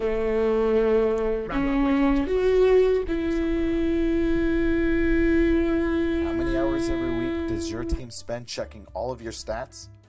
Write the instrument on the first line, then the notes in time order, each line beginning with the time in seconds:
viola
0.00 A3
1.52 C#4
2.27 F#4
3.08 E4